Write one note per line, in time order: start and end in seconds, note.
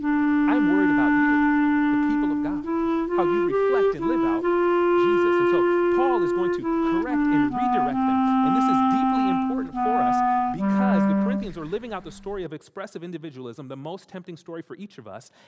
0.00 2.63 D4
2.63 3.07 E4
3.07 3.49 F4
3.49 3.93 G4
3.98 4.41 E4
4.41 6.60 F4
6.60 7.04 E4
7.06 7.49 D4
7.49 7.90 B3
7.90 9.67 C4
9.72 10.56 B3
10.56 11.44 G3